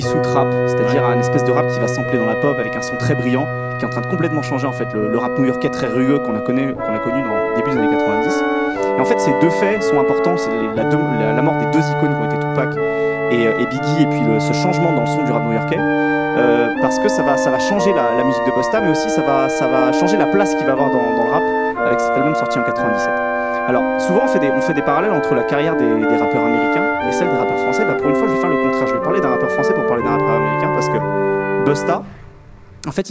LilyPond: <<
  \new Staff \with { instrumentName = "trumpet" } { \time 4/4 \tempo 4 = 60 dis''1~ | dis''2~ dis''8. e''4 fis''16~ | fis''8. e''2 fis''4~ fis''16~ | fis''8. e''4 f''2 g''16~ |
g''8. a''4 ais''4 g''4~ g''16~ | g''8. a''4 f''4 g''4~ g''16~ | g''2 f''4 g''16 f''8. | e''4 d''4 c''4 b'4 | }
  \new Staff \with { instrumentName = "horn" } { \time 4/4 fis'2 b'2~ | b'2.~ b'16 a'8.~ | a'8. b'4 a'2~ a'16~ | a'2.~ a'8. ais'16~ |
ais'8. c''4 d''4 ais'4~ ais'16~ | ais'8. a'4 d''2 c''16~ | c''8. ais'16 a'2 g'4~ | g'4 a'4 g'8 fis'8 g'4 | }
  \new Staff \with { instrumentName = "trombone" } { \time 4/4 b2 fis'2~ | fis'2~ fis'8. e'4 d'16~ | d'16 cis'8 d'4 cis'4 d'4~ d'16~ | d'8. cis'4 d'2~ d'16~ |
d'8. dis'4 f'4 dis'4~ dis'16~ | dis'4.~ dis'16 f'2 dis'16~ | dis'8. e'4~ e'16 d'2 | c'4. a8 d'2 | }
  \new Staff \with { instrumentName = "tuba" } { \time 4/4 b,2 b4 b,4~ | b,4 b4.~ b16 cis'4 d'16~ | d'8. g4 a4 d4~ d16~ | d8. a4 d2 d'16~ |
d'8. c'4 ais4 dis'4 d'16~ | d'8. c'4 ais4 b4 c'16~ | c'8. cis'4 d'4~ d'16 b4 | c'4 fis4 d4 g4 | }
>>